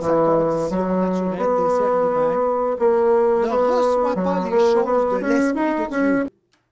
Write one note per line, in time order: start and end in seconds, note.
0.00 0.69 E3
0.69 1.37 F#3
1.37 2.76 B3
2.78 3.48 A#3
3.49 4.15 B3
4.15 4.49 F#3
4.49 4.85 A#3
4.85 5.19 B3
5.20 5.54 C#4
5.54 5.89 D#4
5.90 6.25 C#4